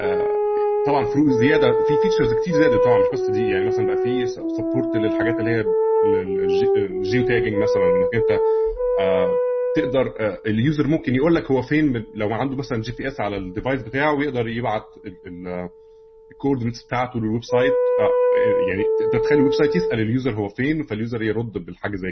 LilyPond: \new Staff \with { instrumentName = "horn" } { \time 4/4 \tempo 4 = 96 gis'2 a'2 | b'4 fis'2 e'4~ | e'4 a'4 g'4 fis'4 | b'4 a'4 b'2 |
a'1~ | a'1~ | a'1 | b'2 a'2 | }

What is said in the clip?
طبعا فروق زيادة في features كتير زادت طبعا مش بس دي يعني مثلا بقى في support للحاجات اللي هي ال geotagging مثلا إنك أنت تقدر ال user ممكن يقول لك هو فين لو عنده مثلا GPS على ال device بتاعه ويقدر يبعت ال coordinates بتاعته لل website يعني تقدر تخلي ال website يسأل ال user هو فين فال user يرد بالحاجة زي